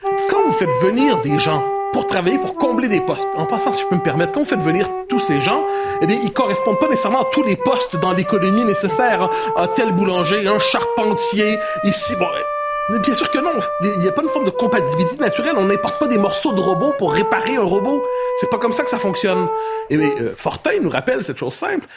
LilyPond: \new Staff \with { instrumentName = "saxophone" } { \time 4/4 \tempo 4 = 95 g'8 a'8 b'8 a'8 g'4. fis'8 | e'8 fis'8 g'2 fis'4 | g'2 c''2 | b'8 cis''8 d''4 a'2 |
d''8 c''8 ais'4 dis''4 d''4~ | d''2~ d''8 c''8 b'4 | d''2 cis''4 a'4 | b'2~ b'8 a'4 gis'8 | }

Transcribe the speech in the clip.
Quand vous faites venir des gens pour travailler, pour combler des postes. En passant, si je peux me permettre, quand vous faites venir tous ces gens, eh bien, ils correspondent pas nécessairement à tous les postes dans l'économie nécessaires. Un tel boulanger, un charpentier, ici, bon, Bien sûr que non. Il n'y a pas une forme de compatibilité naturelle. On n'importe pas des morceaux de robots pour réparer un robot. C'est pas comme ça que ça fonctionne. Et euh, Fortin nous rappelle cette chose simple.